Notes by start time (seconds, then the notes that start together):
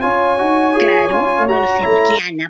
0.00 C#4 F4 C#5 G#5
0.37 D#4 F#4
0.73 F4 G#4
1.09 C#4 F4
1.47 F#4 A#5
1.82 A3 E4